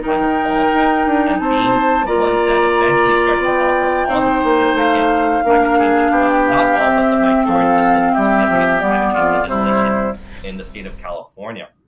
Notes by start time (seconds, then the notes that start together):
0.00 D#3 D#4 A#4 G5
0.73 D#4
1.05 D4
1.39 C4 C5 A5
2.05 A#3 F4 D5 A#5
3.37 B3 G5
4.08 C4 D#4 C5
4.43 A#3
4.74 A3 F5
5.44 A#3 D4 A#4
5.78 G#4
6.10 B3 G4
6.28 G5
6.47 F5
6.78 C4 E5
7.44 F3 A4 F5
8.13 G3 G4 E5
8.48 F3
8.79 G3 B3 D5
9.13 F2 F4
9.45 C3 G3 E4 C5